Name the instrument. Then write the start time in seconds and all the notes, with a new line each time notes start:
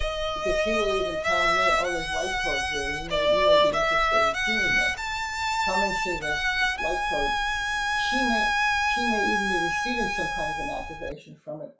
violin
0.00 D#5
1.24 E5
1.84 F#5
3.10 D5
3.73 E5
4.34 F#5
4.97 A5
6.21 F#5
6.77 G#5